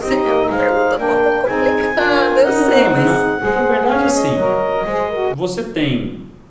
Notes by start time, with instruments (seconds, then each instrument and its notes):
0.00 double bass C4, saxophone D#4, horn G4, clarinet D#5
0.24 double bass A#3
0.49 double bass G#3, horn C5, clarinet F5
0.97 double bass A#3, saxophone D4, horn A#4, clarinet G5
1.46 double bass C4, saxophone D#4, horn G#4, clarinet G#5
1.94 double bass D4, saxophone F4, horn A#4
2.43 saxophone D#4, double bass D#4, clarinet F#5
2.91 double bass C4, horn G#4
3.39 double bass G#3, saxophone G#4, horn C5
3.87 double bass C#4, horn C#5, clarinet F5
4.14 clarinet D#5
4.36 double bass F#3, saxophone A#4
4.86 double bass G#3, saxophone G#4, horn C5
5.09 saxophone F#4, horn A#4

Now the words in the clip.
Você- É uma pergunta um pouco complicada, eu sei, Não, mas... Na, na verdade, assim, você tem